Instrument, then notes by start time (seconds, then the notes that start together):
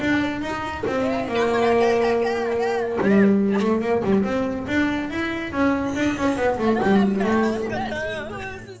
double bass
0.00 D4
0.41 D#4
0.86 C4
1.28 A#3
3.01 G3
3.60 A3
3.81 A#3
4.04 G3
4.23 C4
4.67 D4
5.10 E4
5.52 C#4
5.95 D4
6.17 C#4
6.36 B3
6.58 A3
6.83 G3
7.23 A3